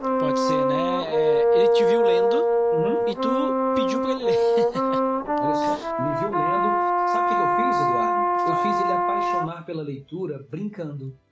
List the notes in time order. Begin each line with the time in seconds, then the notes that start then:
0.00 C4
1.08 A#3
3.15 C4
4.20 A#3
4.71 C4
5.26 D4
5.79 E4
6.32 F4